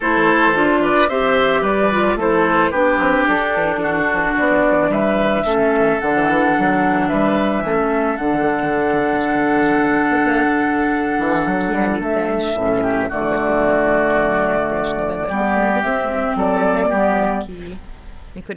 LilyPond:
<<
  \new Staff \with { instrumentName = "flute" } { \time 4/4 \tempo 4 = 110 c''4. d''8 e''4 d''4 | c''4 b'4 a'2 | d''4 e''2 fis''4~ | fis''4 e''2 fis''4~ |
fis''1~ | fis''2 e''2 | d''1~ | d''4 e''4 d''2 | }
  \new Staff \with { instrumentName = "oboe" } { \time 4/4 a'4. b'8 c''4 b'4 | a'4 g'2 fis'4~ | fis'4 b'4 a'2~ | a'4 b'4 a'2~ |
a'1~ | a'2.~ a'8 g'8 | fis'1 | g'2 a'4 g'4 | }
  \new Staff \with { instrumentName = "clarinet" } { \time 4/4 e'4 f'4 g'4. f'8 | e'4 d'2.~ | d'2 cis'4 d'4~ | d'2 cis'4 d'4~ |
d'1~ | d'2. cis'4 | a1 | b4 c'2 b4 | }
  \new Staff \with { instrumentName = "bassoon" } { \time 4/4 a4 d'4 c'4 g4 | a4 b8 c'8 d'2 | b4 g4 a4 d8 e8 | fis4 g4 a4 d4~ |
d1~ | d8 e8 fis8 g8 a4 a,4 | d1 | g4 c'4 fis4 g4 | }
>>